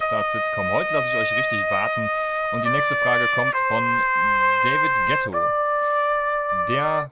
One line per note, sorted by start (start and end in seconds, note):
0.00 2.64 D#5
2.65 3.53 D5
3.53 5.30 C5
5.33 7.07 D5